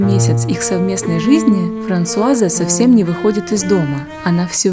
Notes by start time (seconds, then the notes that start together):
0.00 A#2
0.51 A#3
1.04 A3
2.05 A#3
2.54 F3
3.05 F4
3.59 D4
4.06 D#4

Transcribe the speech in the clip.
месяц их совместной жизни Франсуаза совсем не выходит из дома. Она все